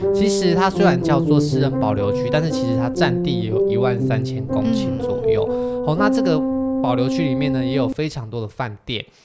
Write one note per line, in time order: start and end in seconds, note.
0.00 0.73 G3
0.74 0.98 F3
1.01 1.24 E3
1.24 1.49 D3
1.50 1.72 C3
1.72 1.96 C4
1.98 2.47 B3
2.49 2.95 C4
2.95 3.44 F3
3.50 3.97 G3
3.97 4.47 C3
4.49 4.98 C4
4.99 5.21 B3
5.21 5.45 A3
5.45 5.95 B3
5.96 7.92 C4